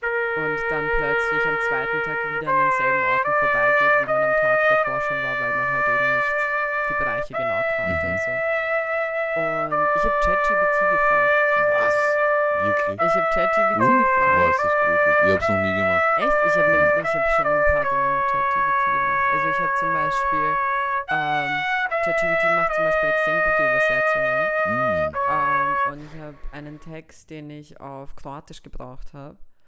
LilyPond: \new Staff \with { instrumentName = "trumpet" } { \time 4/4 \tempo 4 = 74 ais'2. c''4 | d''4 dis''4 d''2~ | d''4 e''2. | d''1 |
e''4 c''4 d''4 e''4 | d''4 e''8 d''8 cis''2~ | cis''2 fis''4 e''4 | dis''2. cis''4 | }